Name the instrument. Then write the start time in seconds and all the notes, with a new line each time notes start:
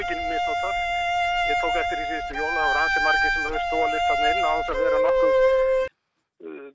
violin
0.00 F5
2.33 G5
3.52 F5
4.73 C5